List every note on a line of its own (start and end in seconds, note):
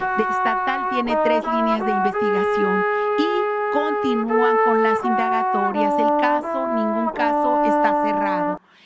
0.00 1.05 F#4
1.08 1.43 D#4
1.43 1.79 E4
1.79 2.13 F#4
2.13 4.27 G#4
4.29 5.00 A4
5.02 5.73 F#4
5.73 6.42 D4
6.42 7.14 E4
7.14 8.57 D4